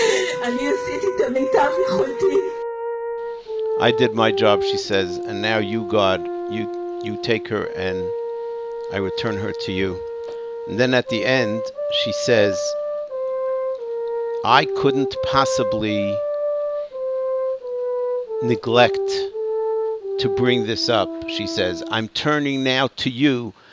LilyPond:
\new Staff \with { instrumentName = "horn" } { \time 4/4 \tempo 4 = 87 b'2 c''4 ais'4~ | ais'4 a'4 g'4 f'4~ | f'2. ais'4~ | ais'1 |
c''4 d''2 c''4 | ais'4 g'4 c''4 d''4~ | d''8 c''4 b'4 a'8 g'4 | a'4 g'4 e'2 | }